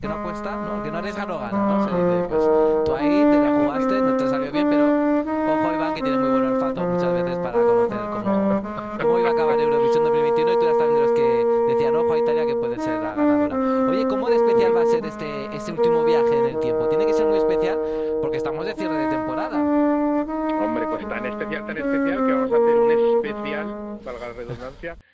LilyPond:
\new Staff \with { instrumentName = "bassoon" } { \time 4/4 \tempo 4 = 80 gis2 g8 f8 dis4 | d'4 c'4 d'4 dis'4 | c'4 f4 ais8 gis8 g8 gis8 | ais1~ |
ais4 dis'8 d'8 c'4 ais4 | gis4 ais4 dis2~ | dis4 dis'4 d'4 dis'4 | gis4 cis'8 c'8 ais4 gis4 | }